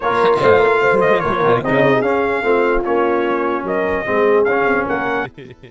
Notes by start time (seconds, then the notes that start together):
0.00 A#3 F4 A#4 C#5
0.40 A3 C5 F5
0.59 A#4
0.81 C5
1.00 D#5
1.19 A#3 A#4 C#5
1.62 C4 D#4 G#4 D#5
2.01 C#4 F5
2.42 A3 C4 F4
2.84 A#3 C#4 C#5
3.63 F#3 A#4 D#5
4.05 G#3 C4 G#4
4.44 C#4 F5
4.66 C4
4.85 A#3 A#4 F#5